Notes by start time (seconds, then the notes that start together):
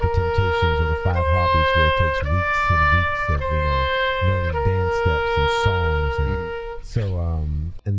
0.00 A#4
1.14 C5
2.24 D5
3.40 C5
4.53 A#4